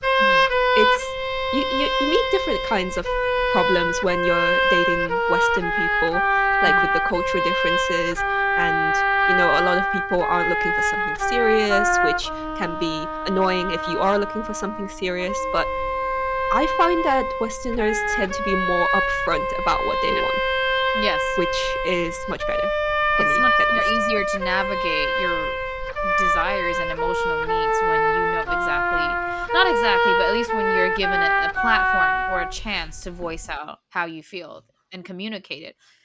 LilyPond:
\new Staff \with { instrumentName = "oboe" } { \time 4/4 \tempo 4 = 59 c''8 b'8 c''2 b'4 | c''4 ais'8 gis'8 g'4 c''4 | g'2 gis'4 g'8 f'8 | dis'2. c''4~ |
c''4. gis'8 cis''4 c''4~ | c''2 d''2 | c''4. d''8 c''8 ais'8 a'4 | f'4 ais'4 a'8 g'8 fis'4 | }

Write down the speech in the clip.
Mhm. it's you, you you meet different kinds of problems when you're dating western people like Mhm. with the cultural differences and you know a lot of people aren't looking for something serious which can be annoying if you are looking for something serious but i find that westerners tend to be more upfront about what they Yeah. want Yes. which is much better for it's me much more easier to navigate your desires and emotional needs when you know exactly not exactly but at least when you're given a, a platform or a chance to voice out how you feel and communicate it.